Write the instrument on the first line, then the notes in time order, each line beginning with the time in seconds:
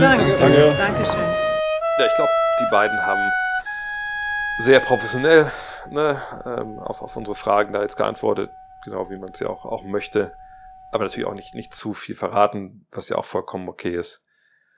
clarinet
0.00 C#5
0.91 D#5
1.80 E5
2.70 F#5
3.64 G#5
5.45 F#5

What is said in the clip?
Dank. Danke. Dankeschön. Ja, ich glaube, die beiden haben sehr professionell ne, ähm, auf, auf unsere Fragen da jetzt geantwortet, genau wie man es ja auch, auch möchte. Aber natürlich auch nicht, nicht zu viel verraten, was ja auch vollkommen okay ist.